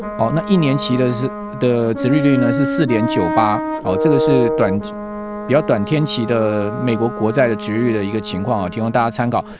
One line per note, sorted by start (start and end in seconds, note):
0.00 1.90 G#3
1.94 2.86 C#4
2.86 3.81 D#4
3.82 4.77 D#3
4.77 9.54 G#3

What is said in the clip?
哦，那一年期的是的值利率呢是四点九八，哦，这个是短。比较短天期的美国国债的值率的一个情况啊，提供大家参考。